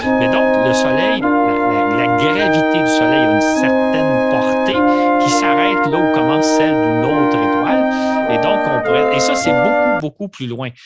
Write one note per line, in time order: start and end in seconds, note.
0.00 1.19 C4
0.00 1.19 D#4
0.00 1.20 C5
0.00 1.18 G#5
1.19 2.37 D4
1.19 2.38 F4
1.19 3.56 A#4
1.19 2.38 F5
2.37 3.55 D#4
2.37 4.73 D#4
2.37 3.55 G5
3.55 4.73 C4
3.55 5.31 C5
3.55 4.72 G#5
4.73 5.87 D4
4.73 5.90 F4
4.73 5.90 F5
5.31 7.66 A#4
5.87 7.05 D#4
5.87 7.07 D#4
5.87 8.83 G5
7.08 7.66 D4
7.08 7.65 F4
7.65 8.25 C4
7.65 8.24 D#4
7.65 9.42 D#5
8.25 8.83 A#3
8.25 8.84 D4
8.83 9.42 A3
8.83 9.42 C4
8.83 10.00 F5
9.42 10.00 B3
9.42 10.00 D4
9.42 10.00 D5